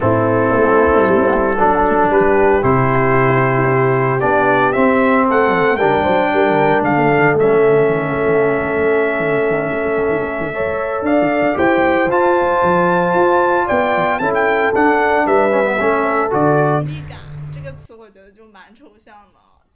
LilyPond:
<<
  \new Staff \with { instrumentName = "trumpet" } { \time 4/4 \tempo 4 = 114 a'1 | b'4 c''2. | d''4 e''4 fis''4 g''4~ | g''4 f''4 e''2~ |
e''1~ | e''4 f''4 g''4 a''4~ | a''2 g''4 a''16 g''8. | fis''4 e''2 d''4 | }
  \new Staff \with { instrumentName = "horn" } { \time 4/4 e'2. a'4 | g'1~ | g'2 a'4 ais'8 c''8 | ais'4 a'2.~ |
a'1 | cis''4 d''4 c''2~ | c''2 d''4 a'4~ | a'4 b'4 a'2 | }
  \new Staff \with { instrumentName = "trombone" } { \time 4/4 c'2. d'4~ | d'4 e'2. | d'4 c'2 d'4~ | d'2 cis'2~ |
cis'1 | a'2 g'4 f'4~ | f'2. e'4 | d'4. cis'16 b16 cis'4 fis'4 | }
  \new Staff \with { instrumentName = "tuba" } { \time 4/4 a,4 a4 g4 fis4 | g4 c2. | b4 c'4 a4 g8 fis8 | g4 d4 a2~ |
a1~ | a4 d'4 e'4 f'4 | f4 f'4 b4 cis'4 | d'4 g4 a4 d4 | }
>>